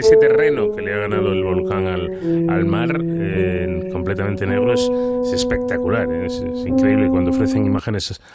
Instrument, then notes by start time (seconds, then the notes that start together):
tuba
0.01 A3
0.55 G#3
1.10 F#3
2.21 E3
3.35 F#3
4.46 B3
6.69 C4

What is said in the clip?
ese terreno que le ha ganado el volcán al, al mar, eh, completamente negro, es, es espectacular. ¿eh? Es, es increíble cuando ofrecen imágenes